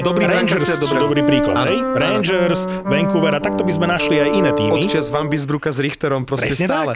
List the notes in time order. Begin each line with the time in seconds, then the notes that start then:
0.00 F3
0.57 F4
0.84 E4
1.13 D4
1.66 C4
2.26 F#3
2.83 G3
3.38 G2
3.96 D3